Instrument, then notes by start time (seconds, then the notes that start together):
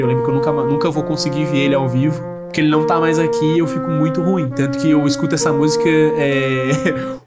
bassoon
0.00 A#3
0.92 F3
2.69 A#3
3.59 C4
4.49 C#4
5.38 A#3
6.27 C4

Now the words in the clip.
Eu lembro que eu nunca, nunca vou conseguir ver ele ao vivo. Porque ele não tá mais aqui eu fico muito ruim. Tanto que eu escuto essa música é,